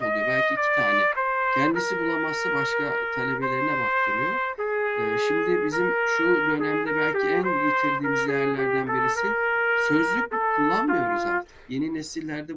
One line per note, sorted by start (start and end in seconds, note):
0.00 0.56 D#5
0.56 1.14 D5
1.16 1.73 C5
1.74 3.41 A#4
3.41 4.55 C5
4.58 5.71 G#4
5.71 6.57 A#4
6.59 6.86 G#4
6.86 7.14 A#4
7.14 7.42 G4
7.43 8.01 C5
8.03 8.28 A#4
8.28 8.56 G#4
8.57 8.85 G4
8.87 9.16 A4
9.16 10.30 A#4
10.31 10.88 A4
10.88 11.45 F4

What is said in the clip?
oluyor. Belki iki tane. Kendisi bulamazsa başka talebelerine baktırıyor. E, şimdi bizim şu dönemde belki en yitirdiğimiz değerlerden birisi sözlük kullanmıyoruz artık. Yeni nesillerde